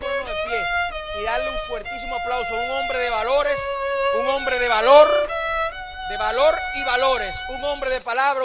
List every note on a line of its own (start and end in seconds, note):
0.01 0.24 C#5
0.26 0.48 D#5
0.48 0.91 F5
0.91 1.83 D#5
1.84 3.45 F5
3.45 4.36 C#5
4.36 4.80 F#5
4.80 5.26 D5
5.28 5.71 E5
5.71 8.00 F#5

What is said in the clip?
ponernos de pie y darle un fuertísimo aplauso a un hombre de valores, un hombre de valor, de valor y valores, un hombre de palabra,